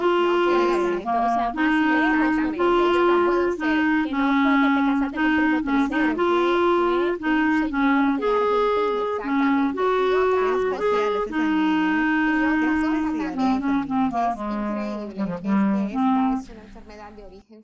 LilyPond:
\new Staff \with { instrumentName = "clarinet" } { \time 4/4 \tempo 4 = 117 f'2 ais4 dis'4~ | dis'4 f'2 dis'4 | cis'2 dis'4 cis'8 dis'8 | f'2 dis'4 cis'4 |
gis'2 cis'4 fis'4~ | fis'4 gis'4 dis'2~ | dis'2 c'8 cis'8 c'8 ais8 | gis4. g16 f16 g4 c'4 | }